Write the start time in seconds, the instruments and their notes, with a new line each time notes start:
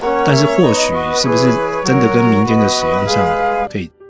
0.00 bassoon A#3, trombone C#4, violin C#5, flute F#5
0.31 flute E5
0.61 bassoon B3, trombone D#4, flute D#5
0.93 trombone F#4, violin B4
1.22 bassoon E3, trombone G#4, flute C#5
1.82 bassoon F#3, trombone F#4, violin A#4
2.44 bassoon B3, violin B4, flute D#5
3.06 bassoon G#3, trombone G#4, flute F5